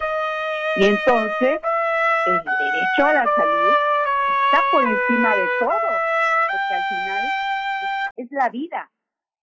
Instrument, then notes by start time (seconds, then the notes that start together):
trumpet
0.00 D#5
1.62 E5
2.45 F#5
3.24 D5
4.05 C#5
4.84 B4
5.69 E5
6.48 G5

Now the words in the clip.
Y entonces, el derecho a la salud está por encima de todo, porque al final es, la vida.